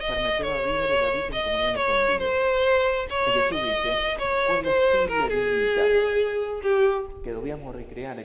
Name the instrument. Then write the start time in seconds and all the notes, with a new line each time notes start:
violin
0.00 D#5
0.42 C#5
1.32 D#5
1.75 C#5
2.18 C5
3.09 C#5
3.51 D#5
4.19 C#5
4.63 C5
5.08 A#4
5.29 G#4
6.62 G4